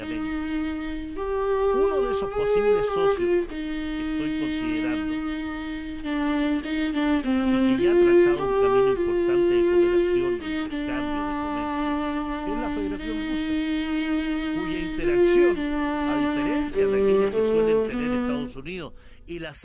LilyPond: \new Staff \with { instrumentName = "viola" } { \time 4/4 \tempo 4 = 104 dis'2 g'2 | gis'4 g'8 f'8 dis'2~ | dis'2~ dis'8 d'4 dis'8 | d'8 c'4 f'4 g'4 f'8~ |
f'2 dis'8 d'4.~ | d'2~ d'8 dis'4.~ | dis'2 f'4 d'4~ | d'4 g4 a4 b4 | }